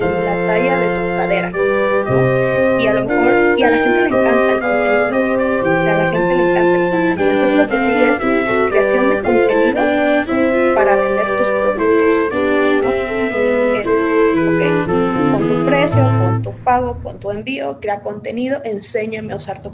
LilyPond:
<<
  \new Staff \with { instrumentName = "trumpet" } { \time 4/4 \tempo 4 = 117 f''2. d''4 | dis''2 f''4 g''4 | dis''4 f''4 dis''8 d''8 g''4 | a''2 g''4 f''4 |
e''4 d''4 f''8 a''8 g''4 | e''4 d''2 c''4 | d''4 e''2 c''4 | b'4 a'4 gis'4 a'4 | }
  \new Staff \with { instrumentName = "horn" } { \time 4/4 c''2. b'4 | c''2 ais'2 | c''4 d''4 c''2~ | c''2 b'4 a'4 |
g'8 a'8 b'4 c''4 d''4 | c''2 b'4 a'4 | g'4. a'8 b'4 a'4 | gis'4 a'8 f'8 e'2 | }
  \new Staff \with { instrumentName = "viola" } { \time 4/4 a'2. g'4~ | g'2 f'4 dis'8 f'8 | g'4 gis'4 g'2 | f'4. e'8 d'4 c'8 d'8 |
e'8 fis'8 g'4 f'8 e'8 d'4 | e'8 f'8 g'2 e'4 | d'4 c'4 b4 e'4~ | e'8 d'8 c'4 b8 c'16 d'16 c'4 | }
  \new Staff \with { instrumentName = "tuba" } { \time 4/4 f2. g4 | c4 c'4 d'4 dis'4 | c'4 b4 c'4 e4 | f2 g4 a8 b8 |
c'4 g4 a4 b4 | c'4 g2 a4 | b4 c'4 gis4 a4 | e4 f8 d8 e4 a,4 | }
>>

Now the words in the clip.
la talla de tu cadera, ¿no? Y a lo mejor, y a la gente le encanta el contenido. O sea, a la gente le encanta el contenido. Entonces lo que sigue es creación de contenido para vender tus productos, ¿no? Es, ok, pon tu precio, pon tu pago, pon tu envío, crea contenido, enséñame a usar tu